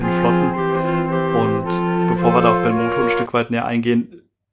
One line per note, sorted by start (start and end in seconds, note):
0.00 0.54 F3
0.00 2.17 C4
0.00 0.54 F4
0.00 0.52 G#4
0.52 1.66 E3
0.52 0.82 G4
0.52 1.61 C5
0.83 1.09 F4
1.09 1.63 G4
1.63 2.72 F3
1.63 2.17 F4
1.63 2.16 A4
2.16 3.26 F4
2.16 2.73 A4
2.16 2.69 C5
2.69 3.26 A#3
2.69 3.26 A#4
2.69 3.24 C#5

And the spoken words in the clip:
in Flotten. Und bevor wir da auf Belmoto ein Stück weit näher eingehen,